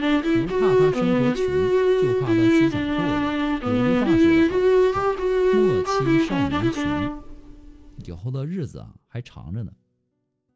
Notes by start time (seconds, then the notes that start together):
0.00 D4
0.23 E4
0.49 F#4
0.93 B3
1.35 F#4
2.27 E4
2.71 D4
3.61 B3
4.06 E4
4.49 F#4
4.93 G4
5.18 F#4
5.85 G4
6.05 E4
6.28 C#4
6.51 D4
6.61 E4
6.74 D4